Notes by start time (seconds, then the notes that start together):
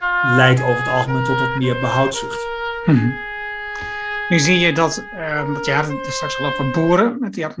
0.00 F4
0.56 G#4
1.07 A#4
1.62 C5
2.13 A#4
2.93 G#4
5.35 A#4
5.88 C5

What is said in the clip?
leidt over het algemeen tot wat meer behoudzucht. Hmm. Nu zie je dat, uh, want je had het straks al over boeren, die,